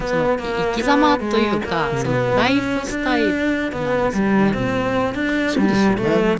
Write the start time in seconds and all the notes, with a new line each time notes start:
0.00 B3
0.38 A#3
0.81 B3
1.20 G#3
1.65 A#3
2.05 B3
2.45 C#4
2.90 D4
3.72 B3
4.13 G3
4.53 C4
5.14 D4
5.57 G3
5.97 A3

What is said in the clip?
そのい生き様というかそうん。のライフスタイルなんですよね。う。ん。そうですよね、うん。